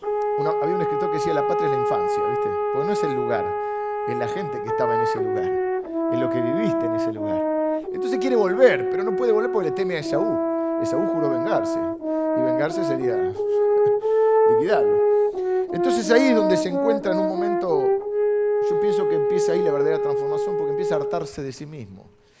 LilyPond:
\new Staff \with { instrumentName = "horn" } { \time 4/4 \tempo 4 = 90 gis'1~ | gis'2. a'8. fis'16~ | fis'8. e'2 dis'4 fis'16~ | fis'2. e'4~ |
e'2 dis'4 e'8 fis'8 | gis'4 a'4 gis'4 fis'8 f'8 | dis'4 cis'8 dis'8 f'8 g'8 gis'4~ | gis'1 | }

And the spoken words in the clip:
había un escritor que decía, la patria es la infancia, ¿viste? Porque no es el lugar, es la gente que estaba en ese lugar, es lo que viviste en ese lugar. Entonces quiere volver, pero no puede volver porque le teme a Esaú. Esaú juró vengarse. Y vengarse sería liquidarlo. Entonces ahí es donde se encuentra en un momento, yo pienso que empieza ahí la verdadera transformación porque empieza a hartarse de sí mismo.